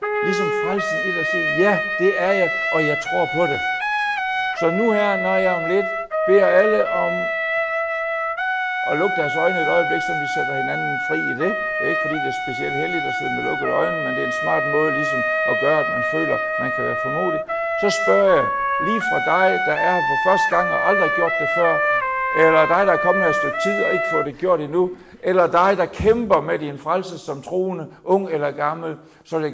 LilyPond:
\new Staff \with { instrumentName = "trumpet" } { \time 4/4 \tempo 4 = 79 gis'4 dis''2 e''4 | fis''4 gis''8 fis''8 e''2 | dis''4 e''2 fis''4~ | fis''2. dis''4 |
fis''2 dis''2~ | dis''2. e''4 | cis''4 fis''4 a''4 d''4 | e''8 d''8 c''4 d''4 e''4 | }